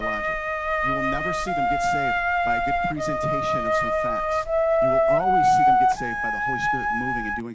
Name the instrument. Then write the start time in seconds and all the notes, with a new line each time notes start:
flute
0.00 D#5
1.45 F5
2.96 D#5
4.45 E5
5.19 F#5
5.95 G#5